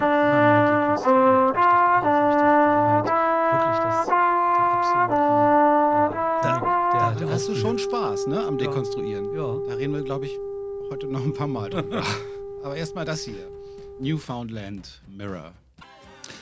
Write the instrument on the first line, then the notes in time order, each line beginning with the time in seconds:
trombone
0.00 D4
1.03 C4
1.54 F4
2.02 D4
3.06 E4
4.09 F4
5.08 D4
6.11 E4
6.63 F4
7.12 G4